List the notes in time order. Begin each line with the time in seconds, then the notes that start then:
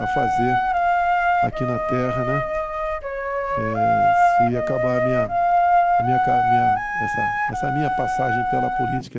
0.00 F#5
0.73 F5
1.51 D#5
3.01 C#5
3.74 F5
4.51 D#5
5.27 F5
6.02 F#5
6.75 G#5
7.51 F#5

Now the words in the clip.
a fazer aqui na Terra, né? É, se acabar a minha, a minha, minha, essa, essa minha passagem pela política